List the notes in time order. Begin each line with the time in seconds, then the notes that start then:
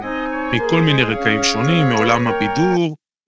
0.00 C4 D#4 D#5 G#5
0.31 C#5
0.56 A#3 G#4 C5
0.86 G#3
1.09 C#4 C#5 F5
1.64 C4
1.96 B3
2.21 A#3 A#4 G5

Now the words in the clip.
מכל מיני רקעים שונים, מעולם הבידור,